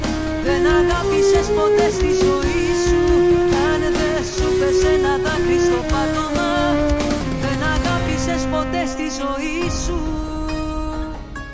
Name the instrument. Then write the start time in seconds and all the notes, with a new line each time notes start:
viola
0.00 D#4
0.45 F4
0.99 G4
1.44 G#4
1.93 F#4
2.41 F4
4.32 F#4
5.32 F4
5.81 D#4
6.26 D4
7.22 C4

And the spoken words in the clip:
Δεν αγάπησες ποτέ στη ζωή σου. Αν δεν σου πες ένα δάκρυ στο πάτωμα δεν αγάπησες ποτέ στη ζωή σου.